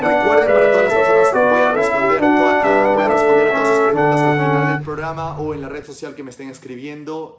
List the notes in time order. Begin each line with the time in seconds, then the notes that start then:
0.00 B3 D4 D5 F#5
0.23 A3
0.46 G#3 B4 E5
0.89 A3 A4 C#5
1.32 B3 F#4 B4 D5
1.71 C#4 E4 A4 E5
1.99 G4
2.18 D4 F#4 F#5
2.62 G3 B4 E5
2.85 F#5
2.97 A4 G5
3.08 A3 E5
3.51 C#4
3.92 D3 D4 F#5
4.36 C#4